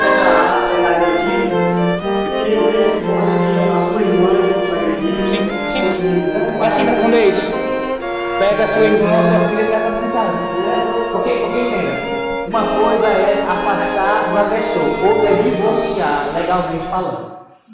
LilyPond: <<
  \new Staff \with { instrumentName = "violin" } { \time 4/4 \tempo 4 = 120 c''4 d''4 f''4 c''8 d''8 | dis''4 d''4 c''2 | d''2 dis''4 f''4 | g''1 |
f''4 g''4 gis''2 | ais''2. f''4~ | f''4 dis''4 f''8 ais''8 gis''4~ | gis''4 f''2 dis''4 | }
  \new Staff \with { instrumentName = "saxophone" } { \time 4/4 g'8 a'8 ais'4 c''8 ais'8 a'4 | g'4 f'8 g'8 a'2 | ais'1~ | ais'2. c''4 |
cis''2 c''4 cis''4~ | cis''1 | ais'4 gis'2. | c''4 ais'4. gis'8 g'4 | }
  \new Staff \with { instrumentName = "horn" } { \time 4/4 dis'4 f'2. | ais8 c'8 d'8 dis'8 f'2~ | f'2 ais4 d'4 | dis'1 |
f'4 dis'4 f'2~ | f'1 | cis'4 dis'4 cis'4 dis'4~ | dis'2 d'4 ais4 | }
  \new Staff \with { instrumentName = "cello" } { \time 4/4 c'4 ais4 a8 g8 f4 | g8 a8 ais4 f2 | ais4. gis8 g4 gis8 g8 | f8 dis4. dis'8 d'8 c'4 |
ais4 dis4 f4 ais4~ | ais1~ | ais4 c'4 cis'4 c'4 | ais8 gis8 ais4 ais,4 dis4 | }
>>